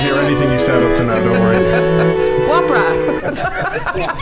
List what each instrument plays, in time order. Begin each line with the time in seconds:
0.00 cello B3, viola D4, violin F#4 D5
0.56 viola E4, violin G#4
1.07 cello F#3, viola F#4, violin A4 C#5
1.63 cello E3
2.16 cello D#3, violin B4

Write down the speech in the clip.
hear anything you said up to now. Don't worry. Wapra.